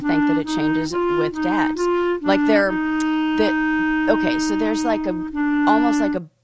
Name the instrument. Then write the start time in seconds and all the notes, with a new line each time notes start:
clarinet
0.00 D4
0.43 D#4
0.90 F4
1.31 D#4
1.75 F4
2.20 D4
2.65 D#4
5.32 D4